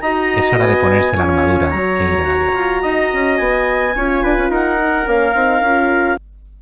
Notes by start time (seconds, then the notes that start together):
0.00 D#4 F#4 D#5 A#5
0.58 B3 G#5
1.14 C#4 F4 C#5
1.70 F#3 F#4 A#5
2.22 F#4
2.54 F4
2.82 D#4 D#5
3.12 C#4
3.36 B3 G#5
3.95 C#4 F4 C#5
4.23 D4 B4
4.37 C#4
4.49 D#4 A#4 F#5
4.79 D#4
5.05 A#3 C#4 F5
5.34 C4 D#4
5.60 C#4 F4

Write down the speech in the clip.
Es hora de ponerse la armadura e ir a la guerra.